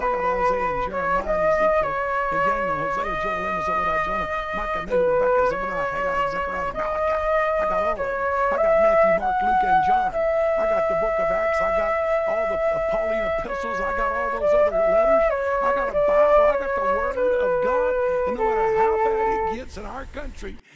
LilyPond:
\new Staff \with { instrumentName = "flute" } { \time 4/4 \tempo 4 = 98 b'4. cis''8 dis''4 cis''4~ | cis''4 dis''2. | b'4 cis''2 dis''4~ | dis''4 cis''4 e''4 fis''4~ |
fis''8 e''2.~ e''8~ | e''2 cis''4. d''8 | e''4 cis''4 d''4 cis''4 | b'2 a'2 | }